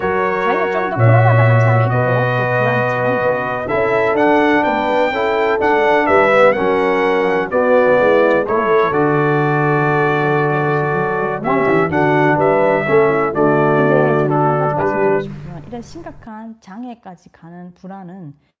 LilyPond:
<<
  \new Staff \with { instrumentName = "trumpet" } { \time 4/4 \tempo 4 = 126 cis''2 e''2 | dis''2.~ dis''8. e''16~ | e''8. fis''4 g''2 fis''16~ | fis''8. e''4 fis''2 d''16~ |
d''4.~ d''16 cis''4 d''4~ d''16~ | d''1 | e''4 fis''4 e''2 | d''2 a'4 b'4 | }
  \new Staff \with { instrumentName = "horn" } { \time 4/4 ais'2 cis''2 | b'2.~ b'8. a'16~ | a'4.~ a'16 b'4 a'4~ a'16~ | a'8. b'4 ais'2 fis'16~ |
fis'8. e'4 a'2~ a'16~ | a'1 | g'4 fis'4 b'4 a'8 e'8 | fis'2. g'4 | }
  \new Staff \with { instrumentName = "trombone" } { \time 4/4 fis'1~ | fis'2.~ fis'8. e'16~ | e'8. d'2 e'4 d'16~ | d'4~ d'16 b8 cis'2 b16~ |
b4.~ b16 e'4 fis'4~ fis'16~ | fis'1 | cis'4 d'2 cis'4 | a2 d'2 | }
  \new Staff \with { instrumentName = "tuba" } { \time 4/4 fis2 ais,2 | b,2~ b,8. b4 cis'16~ | cis'8. d'4 b4 cis'4 d'16~ | d'8. g4 fis2 b16~ |
b8. gis4 a4 d4~ d16~ | d2. fis4~ | fis8 e8 d4 g4 a4 | d2. g4 | }
>>